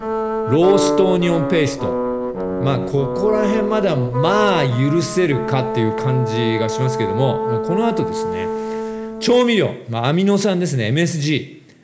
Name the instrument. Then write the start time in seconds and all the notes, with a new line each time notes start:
bassoon
0.00 A3
0.60 D3
1.18 C#3
1.76 B2
2.33 F#2
2.95 B2
4.11 B3
4.68 G#3
5.29 A3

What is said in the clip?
ローストオニオンペースト。まあここら辺まではまあ許せるかっていう感じがしますけどもこの後ですね 調味料、まあ、アミノ酸ですね MSG、